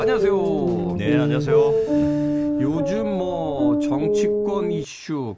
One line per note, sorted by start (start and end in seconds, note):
0.00 0.18 A3
0.18 0.60 G3
0.60 1.02 F3
1.04 1.46 D3
1.47 1.86 A3
1.86 2.71 D4
2.75 3.57 C#4
3.57 3.99 D4
3.99 4.83 G#3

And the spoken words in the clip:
안녕하세요. 네 안녕하세요. 네. 요즘 뭐 정치권 이슈,